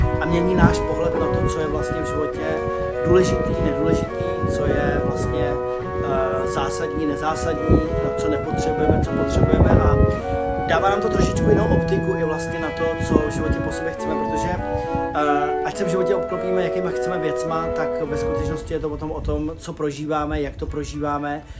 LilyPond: <<
  \new Staff \with { instrumentName = "flute" } { \time 4/4 \tempo 4 = 103 b'2 cis''4 dis''4 | cis''4 dis''4 e''4 cis''4 | dis''2 cis''2~ | cis''8 dis''4 e''4 fis''4 e''8~ |
e''8 dis''4 fis''4 dis''4 gis''8~ | gis''1 | a''4 gis''4 fis''4 e''4~ | e''4 dis''4 e''4 cis''4 | }
  \new Staff \with { instrumentName = "horn" } { \time 4/4 fis'4 gis'8 b'4 ais'8 b'4 | cis''4 b'2 cis''4~ | cis''8 b'16 ais'16 b'4 ais'2~ | ais'8 b'2 ais'4 gis'8 |
ais'8 c''4 cis''4 b'4.~ | b'2. cis''4~ | cis''4 b'4 a'4 b'4 | cis''4 b'2 ais'4 | }
  \new Staff \with { instrumentName = "horn" } { \time 4/4 dis'2 fis'2~ | fis'2 gis'4 fis'4~ | fis'1~ | fis'4. gis'4 cis'8 dis'8 e'8 |
fis'8 gis'4 cis'4 fis'4 e'8~ | e'1 | fis'8 e'8 d'8 e'8 fis'4 b4 | fis'2 b4 cis'4 | }
  \new Staff \with { instrumentName = "double bass" } { \time 4/4 b8 ais8 gis4 fis4 b4 | ais4 b8 ais8 gis4 ais4 | b4 b,4 fis2~ | fis8 b8 ais8 gis4 ais8 c'8 cis'8~ |
cis'8 gis4 ais4 b4 e8~ | e4. e'4 dis'8 cis'8 b8 | a4 b8 cis'8 d'4 gis4 | ais4 b4 gis4 ais4 | }
>>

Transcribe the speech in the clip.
a mění náš pohled na to, co je vlastně v životě důležitý, nedůležitý, co je vlastně uh, zásadní, nezásadní, uh, co nepotřebujeme, co potřebujeme. A dává nám to trošičku jinou optiku i vlastně na to, co v životě po sobě chceme, protože uh, ať se v životě obklopíme jakýma chceme věcma, tak ve skutečnosti je to potom o tom, co prožíváme, jak to prožíváme